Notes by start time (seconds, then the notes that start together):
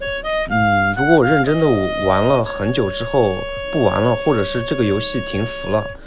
0.00 C#5
0.23 D#5
0.49 F5
0.95 F#5
1.21 F5
1.45 D#5
2.43 C#5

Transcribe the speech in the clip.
嗯，如果我认真的玩了很久之后不玩了，或者是这个游戏停服了，